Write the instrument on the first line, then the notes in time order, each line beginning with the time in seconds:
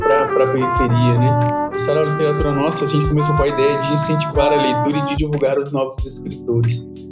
trombone
0.00 A4
0.29 G4
0.60 F4
0.89 E4
1.15 D4
1.71 G4
3.18 F4
3.47 E4
4.35 D4
4.90 C#4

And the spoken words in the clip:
para a periferia, né? O Sarau Literatura Nossa, a gente começou com a ideia de incentivar a leitura e de divulgar os novos escritores.